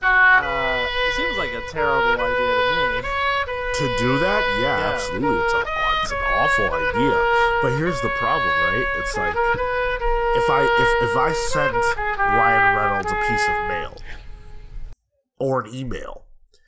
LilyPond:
\new Staff \with { instrumentName = "oboe" } { \time 4/4 \tempo 4 = 138 fis'4 b'2. | ais'4 b'2 cis''4 | b'1 | ais'4 dis''4 cis''4. b'8 |
ais'2 cis''2~ | cis''4 gis'8 ais'8 b'4 ais'4~ | ais'2~ ais'8 c''8 ais'8 gis'8 | g'2 gis'2 | }